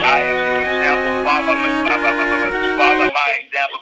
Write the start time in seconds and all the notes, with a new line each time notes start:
0.00 B3 F#4 D#5 F#5
0.64 C4 G#5
1.24 C#4 E4 C#5
1.56 D#4
1.85 D4 F4 A#4
2.48 D#4 F#4 F#5
2.82 C5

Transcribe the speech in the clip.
I am your example. Follow my, follow my example.